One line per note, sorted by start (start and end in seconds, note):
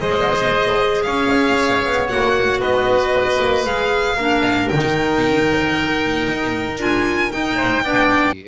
0.00 1.05 G#3
0.00 2.09 G#4
0.00 1.05 C5
0.00 1.02 D#5
1.02 1.85 C#4
1.02 2.60 C#5
1.02 2.06 F5
1.85 2.11 B3
2.08 2.59 A#3
2.08 3.65 F#4
2.08 2.60 F#5
2.59 3.38 B3
2.59 4.15 B4
2.59 3.65 D#5
3.39 3.65 A#3
3.65 4.17 G#3
3.65 4.17 G#4
3.65 4.68 F5
4.15 4.70 A#3
4.15 4.71 D4
4.15 7.54 A#4
4.68 6.28 D#3
4.68 6.78 D#4
4.68 6.77 G5
6.28 6.78 D#4
6.78 7.30 D4
6.78 7.30 F4
6.78 7.31 G#5
7.30 7.82 D#4
7.30 7.84 D#4
7.30 8.33 G5
7.56 7.82 C5
7.84 8.33 B3
7.84 8.33 D4
7.84 8.33 D5